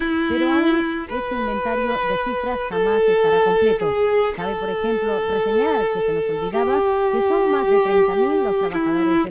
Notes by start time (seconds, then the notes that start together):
0.00 E4
1.09 B4
2.71 A4
3.79 G#4
4.38 A4
6.52 G4
8.73 E4